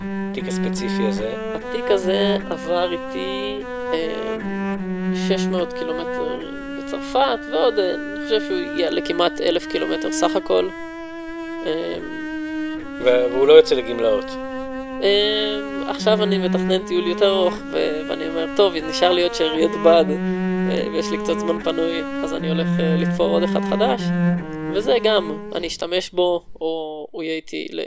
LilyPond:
\new Staff \with { instrumentName = "cello" } { \time 4/4 \tempo 4 = 75 g8 fis8 g8 a8 b8 g8 c'4~ | c'8 b8 a8 g8 fis4 b4 | cis'4 d'2. | dis'4 e'2 dis'4 |
cis'4 c'2 cis'4 | fis4 gis4 cis'4. c'8 | ais8 gis8 fis4 gis4 cis'4 | f4 g4 f8 dis8 gis4 | }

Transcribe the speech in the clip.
התיק הספציפי הזה? התיק הזה עבר איתי אה, 600 קילומטר בצרפת, ועוד, אה, אני חושב שהוא הגיע לכמעט אלף קילומטר סך הכל. אה, והוא לא יוצא לגמלאות. Um, עכשיו אני מתכנן טיול יותר ארוך, ו- ואני אומר, טוב, נשאר לי עוד שאריות בד. אה, ויש לי קצת זמן פנוי, אז אני הולך אה, לתפור עוד אחד חדש. וזה גם, אני אשתמש בו, או הוא יהיה איתי